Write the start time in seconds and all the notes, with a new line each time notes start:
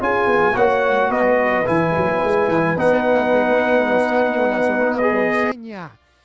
0.00 C#4 F4 G#4 G#5
0.26 B3
0.53 A#3 F#4 C#5 F#5
1.09 B3 B4 D#5
1.65 E3 E4 G#5
1.97 F#3
2.23 G#3
2.48 E3
2.77 B3 D#4 F#5
4.97 G#4 D#5